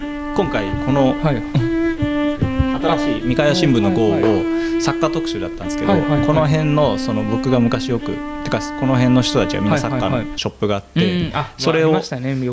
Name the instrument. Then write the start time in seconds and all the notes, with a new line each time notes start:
viola
0.00 D4
1.59 E4
1.97 D4
2.41 C4
2.80 D4
3.20 E4
5.63 D4
6.38 C4
8.00 D4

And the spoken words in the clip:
今回このはい新しい三河屋新聞の号を作家特集だったんですけどこの辺のその僕が昔よくてかこの辺の人たちはみんなサッカーのショップがあっうてそれを